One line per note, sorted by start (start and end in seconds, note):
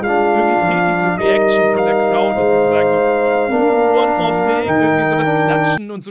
0.00 0.58 G#3
0.00 1.17 F4
0.00 1.17 F5
0.07 1.19 D4
0.60 1.18 F3
1.17 2.34 G3
1.17 3.50 D#4
1.17 2.34 A#4
1.17 1.75 D#5
1.76 4.65 F5
2.34 3.50 G#3
2.34 3.49 C5
3.49 4.65 A#3
3.49 4.64 D4
3.49 5.78 A#4
4.64 5.78 D#3
4.64 5.21 D#4
4.64 5.78 G5
5.22 5.78 D4